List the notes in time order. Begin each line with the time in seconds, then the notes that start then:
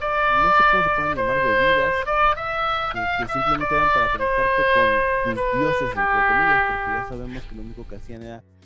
0.00 D5
1.16 C5
2.05 D5
2.35 E5
2.94 F5
3.28 E5
3.59 D5
4.19 C5
5.35 B4
5.95 G4